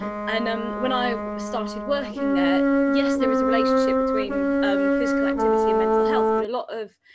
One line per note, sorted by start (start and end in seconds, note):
0.00 2.14 G#3
2.14 3.18 C#4
3.18 4.25 C4
4.29 5.36 C#4
5.36 6.43 A3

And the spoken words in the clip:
And um, when I started working there, yes, there is a relationship between um, physical activity and mental health, but a lot of